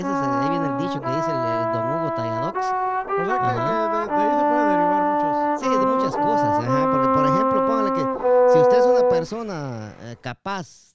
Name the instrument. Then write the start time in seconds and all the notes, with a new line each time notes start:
trombone
0.00 C#4
1.02 E4
2.54 F#4
3.08 G4
3.29 F#4
3.56 E4
4.07 D4
5.60 C4
6.15 D4
6.65 C4
8.21 B3